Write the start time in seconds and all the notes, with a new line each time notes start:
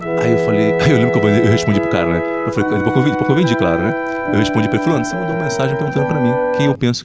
0.00 E3 B3 G#4 E5
1.69 E4 G#4 B4
2.55 D#4 F#4 F#5
3.37 E4 G5
4.24 D4
5.10 C#4 A#4
5.91 B3 D4 B4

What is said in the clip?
aí eu falei, aí eu lembro que eu, respondi pro cara, né? Eu falei, depois que eu vendi, depois que eu vendi, claro, né? Eu respondi pra ele, fulano, você mandou uma mensagem perguntando pra mim quem eu penso